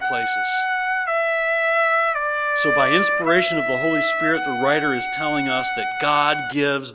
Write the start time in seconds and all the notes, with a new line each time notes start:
0.00 F#5
1.07 E5
2.14 D5
3.25 E5
4.34 F#5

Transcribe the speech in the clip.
places. So by inspiration of the Holy Spirit, the writer is telling us that God gives